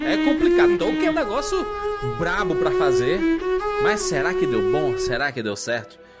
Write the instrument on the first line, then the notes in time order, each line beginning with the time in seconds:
viola
0.00 D#4
0.39 F4
0.80 D#4
1.20 G#4
2.39 F#4
3.18 E4
3.40 F#4
3.60 G#4
4.00 F#4